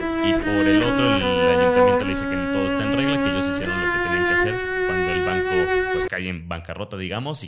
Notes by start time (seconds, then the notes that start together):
0.00 E4
0.42 D#4
0.84 C#4
1.21 B3
2.01 C#4
3.65 F4
4.46 F#4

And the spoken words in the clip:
y por el otro el ayuntamiento le dice que todo está en regla, que ellos hicieron lo que tenían que hacer cuando el banco pues cae en bancarrota, digamos, y